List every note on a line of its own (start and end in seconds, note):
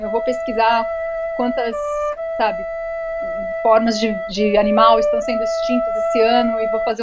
0.00 1.71 E5
1.71 2.14 D5
2.15 4.33 E5
4.36 5.21 D5
5.21 6.92 E5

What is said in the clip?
eu vou pesquisar quantas, sabe, formas de, de animal estão sendo extintas esse ano e vou fazer